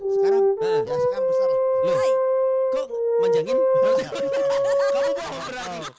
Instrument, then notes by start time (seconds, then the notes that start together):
horn
0.00 G4
0.57 A4
0.87 B4
1.14 C5
2.89 A#4
3.46 C5
4.09 C#5